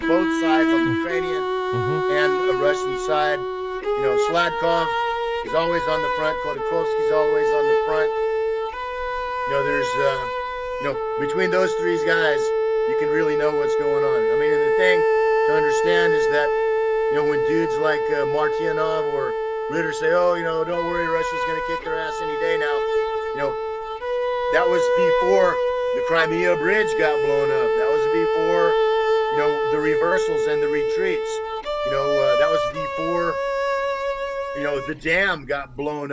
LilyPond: \new Staff \with { instrumentName = "violin" } { \time 4/4 \tempo 4 = 55 e'4 fis'2~ fis'8 gis'8 | ais'4 b'4 a'2 | b'2 a'2~ | a'1~ |
a'2. b'4 | a'2 b'2 | a'1~ | a'4 d''4 cis''2 | }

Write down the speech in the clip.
both sides, on the Mm. Ukrainian hmm and a Russian side. You know, Sladkov is always on the front. Khodakovsky's always on the front. You know, there's, uh, you know, between those three guys, you can really know what's going on. I mean, and the thing to understand is that, you know, when dudes like uh, Martyanov or Ritter say, oh, you know, don't worry, Russia's going to kick their ass any day now, you know, that was before the Crimea bridge got blown up. That was before, you know, the reversals and the retreats. You know, uh, that was before, you know, the dam got blown